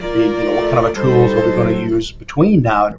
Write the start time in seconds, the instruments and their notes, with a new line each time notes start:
0.00 cello A#3, viola F4, violin A#4 D5
0.46 cello A3
0.94 cello G3, viola D#4, violin A4 C5
1.43 cello F#3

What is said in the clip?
could be, you know, what kind of a tools are we going to use between now and